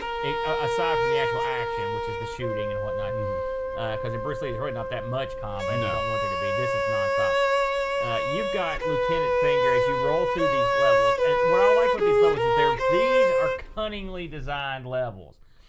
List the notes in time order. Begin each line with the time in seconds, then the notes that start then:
0.00 A#4
2.39 C5
5.59 C#5
8.80 B4
10.37 C#5
11.17 B4
11.99 G#4
12.36 A#4
12.79 C5